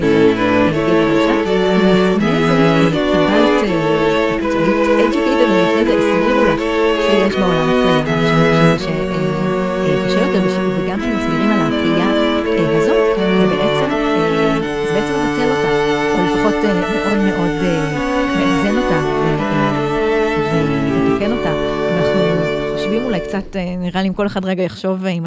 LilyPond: <<
  \new Staff \with { instrumentName = "violin" } { \time 4/4 \tempo 4 = 82 a'8 b'8 cis''4 d''4 e''4 | d''4 cis''4 b'4 cis''4 | b'4 cis''4 dis''4 e''4 | cis''2. e''4 |
d''4 cis''4 d''4 e''4 | fis''2. e''8 fis''8~ | fis''2~ fis''8 e''4.~ | e''4 d''2. | }
  \new Staff \with { instrumentName = "violin" } { \time 4/4 e'4 a'2 gis'4 | fis'8 gis'8 a'4 b'4 a'4 | gis'8 b'8 a'8 gis'8 fis'4 gis'4 | fis'2. e'4~ |
e'2 fis'4 a'4~ | a'1~ | a'8 cis''4 fis'4 b'8 a'4~ | a'8 g'8 fis'2. | }
  \new Staff \with { instrumentName = "viola" } { \time 4/4 cis'8 d'8 e'4 fis'4 b8 cis'8 | d'4 e'2.~ | e'2 b2 | ais2. b4~ |
b4 a4. d'4 cis'8 | d'1~ | d'8 cis'4 d'2~ d'8 | cis'4 a2. | }
  \new Staff \with { instrumentName = "cello" } { \time 4/4 a,4 a8 gis8 fis4 e4 | b4 a4 gis4 a4 | gis4 a4 b4 e4 | fis2. gis4~ |
gis4 a4 fis8 d8 a4 | d2 d'2 | cis'8 b8 ais8 b8 a8 g8 a4 | a,4 d2. | }
>>